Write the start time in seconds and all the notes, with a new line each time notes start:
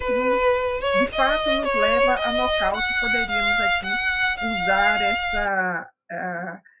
0.00 B4
0.80 C#5
1.12 D#5
1.64 C#5
2.16 D#5
2.74 F#5
3.28 F5
3.83 F#5
4.37 F5